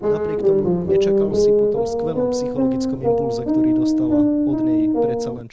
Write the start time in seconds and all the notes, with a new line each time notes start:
0.02 G#3
0.42 G3
0.64 F3
0.87 G3
1.32 G#3
1.74 A#3
2.14 B3
2.55 C4
3.03 A#3
3.45 D#4
4.09 D4
4.52 D#4
4.94 A#3